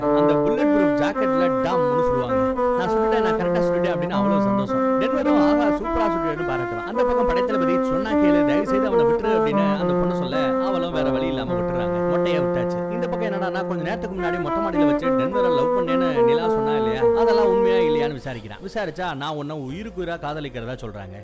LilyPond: \new Staff \with { instrumentName = "bassoon" } { \time 4/4 \tempo 4 = 106 d4 d'4 c'4 b4 | c'8 b8 a4 f4~ f16 g8.~ | g16 c'4 d'4 e'4 f'8.~ | f'16 b4 c'4 d'4 c'8 ais16~ |
ais16 a8 g8 f4 c'4 c8.~ | c16 f2.~ f8.~ | f4 f'8 e'8 d'8 c'8 b4 | c'8 ais8 a4 ais2 | }